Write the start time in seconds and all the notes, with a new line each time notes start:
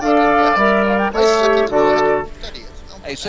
0.00 D4 A4 D5 F5
0.56 G3 A#4 E5
0.86 F5
0.97 G5
1.12 A3 A4 C#5 E5
1.40 G4
1.68 D3 F#4 A4 D5